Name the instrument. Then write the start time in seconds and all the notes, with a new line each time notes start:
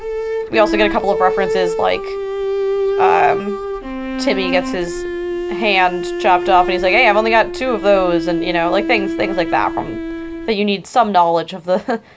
viola
0.00 A4
0.53 E4
0.97 A4
1.91 G4
3.81 C4
4.77 F4
7.65 E4